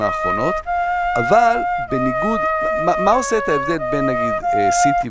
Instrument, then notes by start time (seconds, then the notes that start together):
flute
0.00 D#5
0.65 F5
1.88 D#5
3.12 C#5
3.77 D#5
4.41 F5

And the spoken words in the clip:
האחרונות, אבל בניגוד, מה, מה עושה את ההבדל בין נגיד אה, סיטי